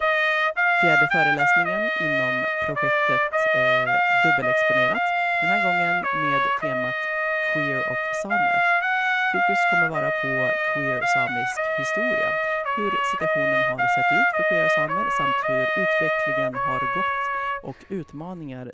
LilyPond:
\new Staff \with { instrumentName = "trumpet" } { \time 4/4 \tempo 4 = 109 dis''4 f''4 g''8 f''8 dis''4~ | dis''4 d''4 dis''4 f''4 | dis''4 f''2 cis''4 | dis''2. f''4 |
fis''4 f''4 dis''2 | f''8 fis''8 dis''2 cis''4 | dis''4 f''4 dis''4 cis''4 | dis''2 cis''2 | }